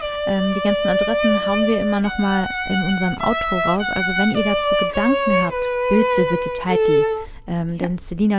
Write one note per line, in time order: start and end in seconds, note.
0.00 2.02 D5
2.03 3.18 F#5
3.19 3.77 E5
3.79 4.34 F#5
4.34 4.92 D5
4.93 5.49 C#5
5.49 6.65 B4
6.67 7.25 A4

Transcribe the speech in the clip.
Ähm, die ganzen Adressen hauen wir immer noch mal in unserem Outro raus. Also wenn ihr dazu Gedanken habt, bitte, bitte teilt die. Ähm, ja. Denn Selina